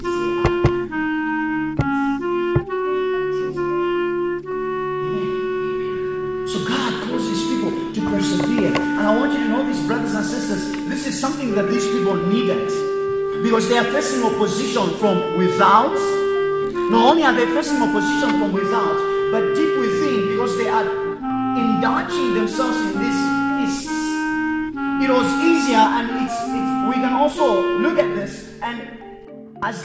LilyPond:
\new Staff \with { instrumentName = "clarinet" } { \time 4/4 \tempo 4 = 68 f'4 dis'4 cis'8 f'8 fis'4 | f'4 fis'2. | e'4 d'2.~ | d'4 g'2.~ |
g'4 a'4 g'4 f'8 e'8 | d'4 g'2. | c'4 f'8 dis'8 cis'4 dis'4 | cis'4. c'16 ais16 c'4 f'4 | }